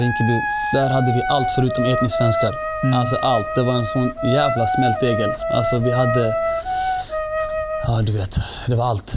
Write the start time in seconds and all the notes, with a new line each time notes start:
0.00 G#5
0.81 F#5
1.66 D#5
2.10 E5
2.48 D#5
4.15 E5
4.56 F#5
4.95 D#5
5.38 E5
5.80 D#5
6.20 E5
6.62 F#5
7.08 D#5